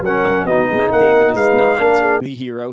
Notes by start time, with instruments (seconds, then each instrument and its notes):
0.00 tuba F#3, horn A#4, trumpet F#5
0.06 trombone C#4
0.44 tuba B3, trombone D#4, horn F#4, trumpet D#5
0.69 horn G#4
0.91 tuba A#3, horn A#4, trumpet F#5
1.34 tuba G#3, horn B4, trumpet F5
1.78 tuba A#3, trombone D4, horn A#4
2.00 horn G#4